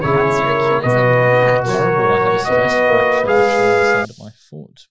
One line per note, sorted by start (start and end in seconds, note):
0.00 0.84 C#3
0.00 0.83 E4
0.00 0.44 G#4
0.00 0.81 C#5
0.45 0.82 A#4
0.82 1.65 B2
0.82 3.25 F#4
0.82 1.63 B4
0.82 1.63 D#5
1.64 2.46 F#3
1.64 2.45 A#4
1.64 2.44 C#5
2.44 2.87 B3
2.44 4.05 B4
2.44 3.25 D#5
2.87 3.27 A#3
3.25 4.05 G#3
3.25 4.05 G#4
3.25 4.05 F5